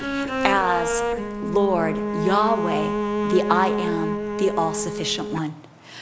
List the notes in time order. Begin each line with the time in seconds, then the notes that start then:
0.00 C#4
0.28 C4
0.57 A#3
1.16 G#3